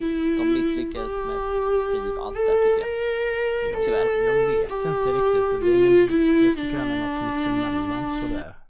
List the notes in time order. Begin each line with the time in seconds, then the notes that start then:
0.00 E4
0.95 G4
2.35 A4
2.81 A#4
3.73 A4
4.69 G4
5.61 F4
6.09 E4
6.55 D4